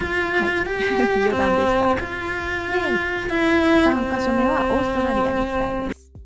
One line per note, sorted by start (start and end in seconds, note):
0.00 0.66 F4
0.66 1.31 G4
1.31 1.97 C4
1.99 3.29 F4
3.29 3.92 E4
3.92 5.90 C4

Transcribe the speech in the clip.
はい。余談でした。で、3カ所目はオーストラリアに行きたいです。